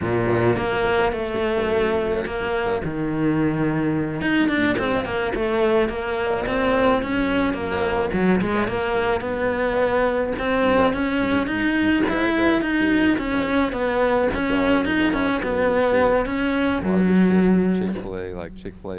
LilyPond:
\new Staff \with { instrumentName = "cello" } { \time 4/4 \tempo 4 = 107 ais,4 ais4 a2 | ais4 dis2~ dis8 dis'8 | d'8 c'8 ais8 a4 ais4 c'8~ | c'8 cis'4 ais4 fis8 gis8 ais8~ |
ais8 b2 c'4 cis'8~ | cis'8 dis'4 e'4 dis'4 cis'8~ | cis'8 b4 cis'4 dis'8 cis'8 b8~ | b4 cis'4 fis2 | }